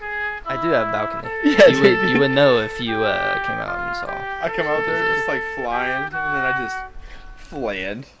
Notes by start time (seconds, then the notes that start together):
0.00 G#4
0.45 E4
1.23 A4
2.86 G4
3.66 F4
4.06 G4
4.47 A4
5.70 G4
6.11 F#4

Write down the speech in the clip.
I do have a balcony. Yeah, you would dude. you would know if you uh, came out and saw. I come out there Visit. just like flying, and then I just land.